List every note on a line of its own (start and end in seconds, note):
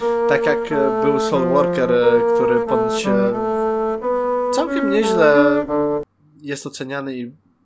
0.00 0.65 A#3
0.70 1.32 A3
1.32 1.98 F3
2.01 2.66 A#3
2.66 2.99 A3
3.03 3.31 G3
3.31 3.98 A3
4.01 4.64 B3
4.64 4.98 C#4
5.00 5.32 A3
5.32 5.65 D4
5.66 6.00 D3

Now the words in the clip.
tak jak był Soul Worker, który ponoć całkiem nieźle jest oceniany i